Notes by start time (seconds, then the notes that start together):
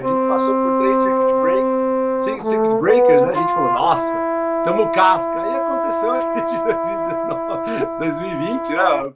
0.00 C4
2.42 A3
2.83 B3
3.33 F4
3.81 E4